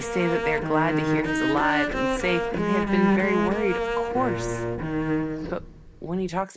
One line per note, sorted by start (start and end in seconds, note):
0.00 0.62 A#3
0.62 1.24 D#3
1.24 1.56 D#4
1.60 1.91 D4
1.92 2.20 C4
2.20 2.52 A#3
2.56 2.87 G#3
2.87 3.19 G3
3.21 3.51 G#3
3.51 4.15 A#3
4.15 4.79 A#2
4.80 5.43 D#3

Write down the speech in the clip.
say that they are glad to hear he's alive and safe, and they have been very worried, of course. But when he talks